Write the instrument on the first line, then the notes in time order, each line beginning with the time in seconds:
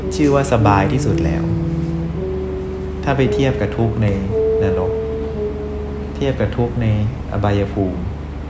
tuba
0.00 F#3
0.57 D3
1.07 E3
2.14 F#3
3.21 G#3
4.29 A3
5.33 G#3